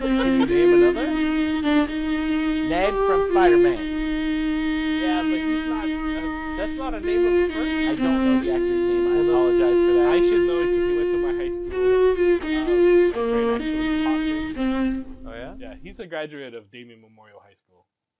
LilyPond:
\new Staff \with { instrumentName = "viola" } { \time 4/4 \tempo 4 = 128 c'4 f'4 dis'4. d'8 | dis'2 g'4 f'4 | dis'1~ | dis'2. f'4 |
dis'4 c'4 f'2~ | f'1~ | f'4 fis'4 f'8 dis'8 f'4 | ais4 dis'2 c'4 | }